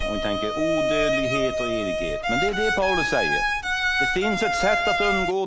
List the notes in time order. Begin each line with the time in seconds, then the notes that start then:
0.00 D#5
2.22 F5
2.52 F#5
2.81 G#5
3.62 F#5
4.21 F5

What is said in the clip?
om vi tänker odödlighet och evighet. Men det är det Paulus säger. Det finns ett sätt att undgå